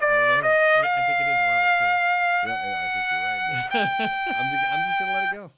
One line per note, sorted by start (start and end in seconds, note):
0.00 0.41 D5
0.42 0.83 D#5
0.83 2.46 F5
2.46 3.69 F#5
3.70 5.35 G5